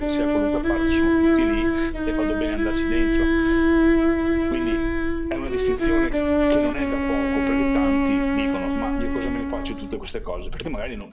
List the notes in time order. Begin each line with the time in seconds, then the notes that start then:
0.00 D4
0.63 E4
1.92 D#4
2.56 E4
5.46 F#4
5.79 E4
6.11 D4
6.75 C#4